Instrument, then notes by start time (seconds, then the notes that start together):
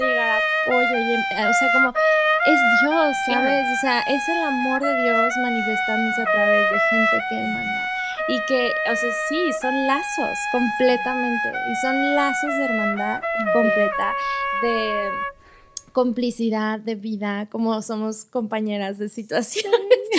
trumpet
0.00 D#5
0.70 F5
0.93 G5
1.41 F5
1.94 D#5
2.39 F5
2.90 G5
3.84 G#5
4.82 E5
5.30 F#5
6.25 D#5
6.72 E5
7.19 F#5
8.16 D#5
9.61 G#5
11.53 F#5
12.47 E5
12.96 F#5
13.21 E5
13.45 D#5
13.91 C#5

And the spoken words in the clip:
a llegar apoyo, y, o sea, como es Dios, ¿sabes? O sea, es el amor de Dios manifestándose a través de gente que Él manda. Y que, o sea, sí, son lazos completamente. Y son lazos de hermandad completa, de complicidad de vida, como somos compañeras de situaciones